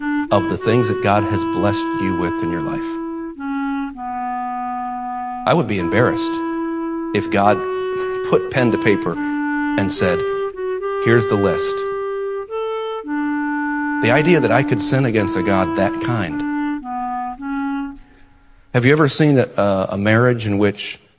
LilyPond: \new Staff \with { instrumentName = "clarinet" } { \time 4/4 \tempo 4 = 107 d'8 e'8 fis'4 e'2~ | e'2 cis'4 b4~ | b2~ b16 e'4.~ e'16~ | e'4~ e'16 fis'2 e'8.~ |
e'16 d'4. g'4 fis'8 g'8.~ | g'2~ g'16 a'4 d'8.~ | d'2. e'4~ | e'4 d'4 b4 cis'4 | }